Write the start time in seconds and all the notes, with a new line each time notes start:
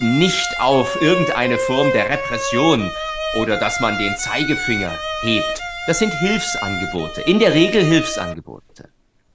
0.00 F5
0.70 C#5
1.40 C5
2.11 C#5
2.78 D#5
3.49 F5
4.18 F#5
4.87 D#5
5.58 F5
6.98 D#5